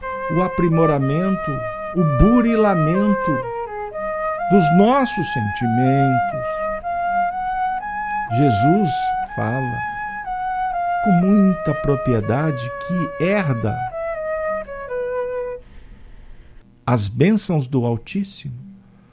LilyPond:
\new Staff \with { instrumentName = "flute" } { \time 4/4 \tempo 4 = 123 c''4. d''8 dis''2 | d''4 dis''4 c''4 ais'8 gis'8 | dis''4 f''4 gis''4. fis''8 | f''4 dis''4 f''4 fis''4 |
gis''4 f''4 fis''4 gis''4~ | gis''4 fis''4 f''4 dis''4~ | dis''4 cis''2. | fis''8 e''8 dis''4 cis''8 b'4. | }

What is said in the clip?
o aprimoramento, o burilamento dos nossos sentimentos. Jesus fala com muita propriedade que herda as bênçãos do Altíssimo,